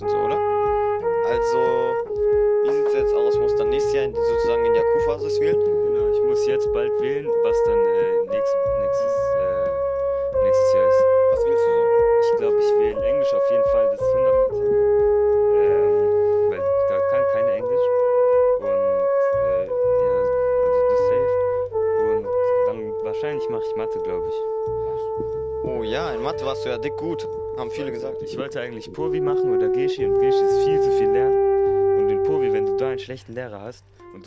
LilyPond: \new Staff \with { instrumentName = "horn" } { \time 4/4 \tempo 4 = 58 gis'4 ais'4 gis'2 | ais'4 gis'2 ais'4 | cis''2 c''4 ais'4 | gis'8 cis''4 c''8 gis'2 |
cis''4 b'4 cis''4 b'4~ | b'4 a'8 b'8 a'2~ | a'1 | fis'4 g'2. | }